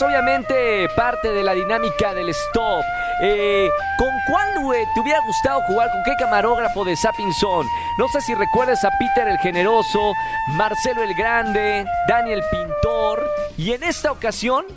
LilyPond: \new Staff \with { instrumentName = "flute" } { \time 4/4 \tempo 4 = 142 f''4 dis''2 d''4~ | d''2 f''2 | d''4 g''2 a''4~ | a''4 f''2. |
ais''2.~ ais''8 a''8~ | a''8 g''2 a''4.~ | a''2. g''4 | f''4 dis''4 d''2 | }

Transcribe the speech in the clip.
obviamente parte de la dinámica del stop. Eh, ¿Con cuál te hubiera gustado jugar? ¿Con qué camarógrafo de Sapping Zone? No sé si recuerdas a Peter el Generoso, Marcelo el Grande, Daniel Pintor. Y en esta ocasión,